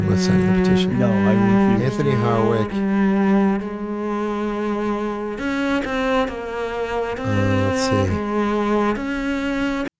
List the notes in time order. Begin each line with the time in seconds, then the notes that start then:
0.00 F#3
0.94 G3
1.80 G#3
2.71 G3
3.60 G#3
5.38 C#4
5.84 C4
6.28 A#3
7.17 C4
8.08 G#3
8.96 C#4